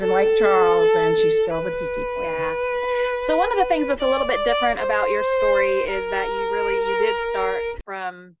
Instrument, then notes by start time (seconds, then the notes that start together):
violin
0.00 A4
1.49 B4
3.99 D5
4.77 C5
5.86 A#4